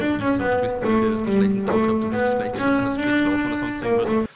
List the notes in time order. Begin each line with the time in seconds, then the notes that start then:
0.00 D4
0.20 C#4
0.39 B3
0.84 A3
1.25 G3
1.70 A3
2.12 B3
2.58 C#4
2.97 D4
3.82 A#3
4.07 A3